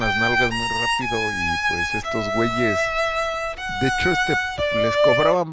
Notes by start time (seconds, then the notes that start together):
0.00 G5
0.50 A#5
1.01 G#5
2.03 E5
3.57 F#5
4.57 D5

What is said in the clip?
las nalgas muy rápido y pues estos güeyes, de hecho este les cobraban